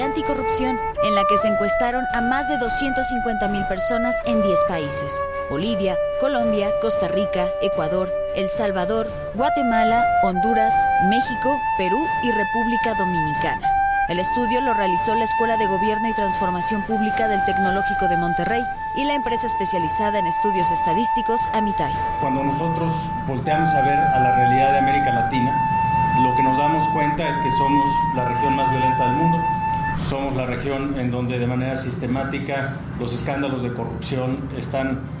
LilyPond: \new Staff \with { instrumentName = "flute" } { \time 4/4 \tempo 4 = 64 a'4 d''8 e''8 fis''2 | e''8 d''8 cis''4 d''2~ | d''2 f''4 g''4 | a''2~ a''8 g''8 a''4~ |
a''2 g''2 | a''1~ | a''4 g''2 a''4~ | a''4 ais''4 a''2 | }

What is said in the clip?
anticorrupción en la que se encuestaron a más de 250 mil personas en 10 países. Bolivia, Colombia, Costa Rica, Ecuador, El Salvador, Guatemala, Honduras, México, Perú y República Dominicana. El estudio lo realizó la Escuela de Gobierno y Transformación Pública del Tecnológico de Monterrey y la empresa especializada en estudios estadísticos Amitai. Cuando nosotros volteamos a ver a la realidad de América Latina, lo que nos damos cuenta es que somos la región más violenta del mundo, somos la región en donde de manera sistemática los escándalos de corrupción están